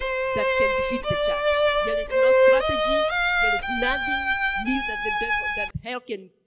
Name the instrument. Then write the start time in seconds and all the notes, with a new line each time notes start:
violin
0.00 C5
1.03 D5
2.10 C5
2.60 D#5
3.09 F5
3.61 G5
4.65 G#5